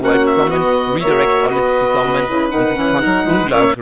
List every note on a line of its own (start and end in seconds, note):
0.00 0.50 A#3
0.00 0.48 C#4
0.00 0.99 F#4
0.00 0.26 F#5
0.26 0.50 E5
0.48 0.98 B3
0.48 1.00 B3
0.48 0.99 D#5
0.99 1.51 A#3
0.99 2.27 F#4
0.99 1.49 C#5
0.99 1.48 E5
1.48 2.01 B3
1.48 2.99 B4
1.48 2.48 D#5
2.02 2.27 B2
2.27 2.52 C#3
2.27 2.49 E4
2.49 2.76 D#3
2.49 2.74 D#4
2.49 3.51 F#5
2.74 3.01 E3
2.74 2.99 C#4
2.99 3.49 D#4
2.99 3.24 A#4
3.05 3.24 F#3
3.24 3.49 G#3
3.24 3.50 B4
3.50 3.74 A#3
3.50 3.74 C#4
3.50 3.74 C#5
3.50 3.74 E5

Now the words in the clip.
URL zusammen, redirect alles zusammen und das kann unglaubliche